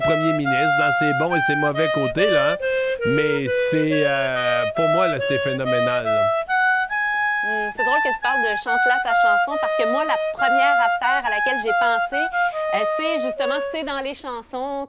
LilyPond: \new Staff \with { instrumentName = "clarinet" } { \time 4/4 \tempo 4 = 139 e''4 f''2 g''4 | dis''4 d''4 c''4 ais'4 | b'4 cis''4 dis''4 e''4 | cis''4 dis''4 e''4 fis''4 |
gis''2 a''4 gis''4 | fis''4 f''4 dis''2 | f''4. fis''8 gis''4 f''4 | fis''8 f''8 dis''2 cis''4 | }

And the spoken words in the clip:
premier ministre dans ses bons et ses mauvais côtés, là. Hein. Mais c'est, euh, pour moi, là, c'est phénoménal. Hmm, c'est drôle que tu parles de chante là ta chanson parce que moi, la première affaire à laquelle j'ai pensé, euh, c'est justement, c'est dans les chansons